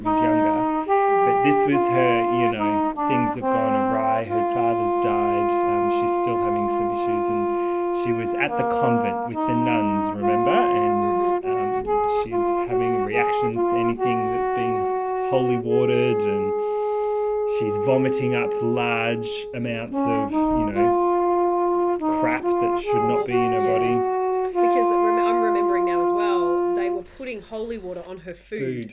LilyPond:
\new Staff \with { instrumentName = "saxophone" } { \time 4/4 \tempo 4 = 71 dis'4 g'4 f'4 dis'8 d'8 | c'4 f'2.~ | f'2 ais4 dis'4 | f'4. fis'8 gis'8 f'8 fis'8 gis'8 |
f'8 fis'2 gis'4.~ | gis'2.~ gis'8 cis'8 | dis'8 f'4. dis'8 f'8 gis'8 fis'8~ | fis'4 f'2. | }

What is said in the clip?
was younger, but this was her. You know, things have gone awry. Her father's died. Um, she's still having some issues, and she was at the convent with the nuns. Remember, and um, she's having reactions to anything that's been holy watered, and she's vomiting up large amounts of you know crap that should not be in her Gorb, body. Because rem- I'm remembering now as well, they were putting holy water on her food.